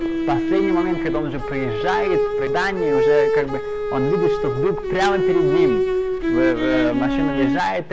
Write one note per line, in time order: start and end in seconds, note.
0.00 1.34 E4
1.38 2.76 G#4
2.76 3.45 A4
3.48 4.83 G#4
4.83 6.21 F#4
6.22 6.55 E4
6.55 6.90 D#4
6.90 7.59 C#4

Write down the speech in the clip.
в последний момент, когда он уже приезжает, предание, уже как бы он видит, что вдруг прямо перед ним в, в, машина въезжает,